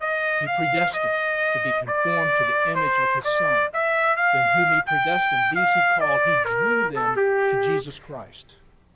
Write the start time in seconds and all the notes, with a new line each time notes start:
0.00 D#5
0.46 F5
0.93 D#5
1.87 D5
2.75 C5
3.24 D5
3.73 E5
4.16 F5
4.86 G5
5.55 F5
6.00 D5
6.45 A#4
6.95 A4
7.16 G4